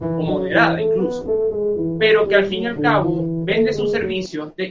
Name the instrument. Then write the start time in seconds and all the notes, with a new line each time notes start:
tuba
0.00 E3
0.27 F#3
0.51 E3
0.76 A3
0.98 B3
1.26 A3
1.50 G#3
1.75 E3
1.99 A3
2.25 G3
2.50 F#3
2.75 D3
2.99 E3
3.51 A3
3.73 G#3
4.00 F#3